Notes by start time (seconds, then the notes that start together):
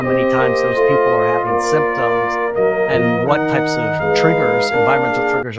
0.00 C4 G4 C5 D#5
0.38 A#3
0.74 A3 F4
1.45 A#3 A#4 D5
2.52 F#3 A#3 D#5
2.92 F3
3.25 D#3 D#4 F#5
3.99 G#3 B4 F5
4.70 A#3 D4 A#4
5.09 G#4